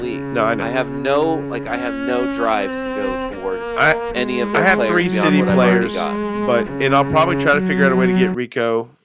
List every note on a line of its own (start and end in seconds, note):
0.00 1.66 C#3
1.66 2.49 C#4
2.49 3.32 C4
3.33 4.14 A#3
4.14 4.97 G#3
5.02 5.83 F#3
5.83 6.66 G#3
6.67 7.51 C#3
7.51 8.34 F#3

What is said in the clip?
league. no, I know. I have no like I have no drive to go toward I any of their I have players three city what I've already players, got. but and I'll probably try to figure out a way to get Rico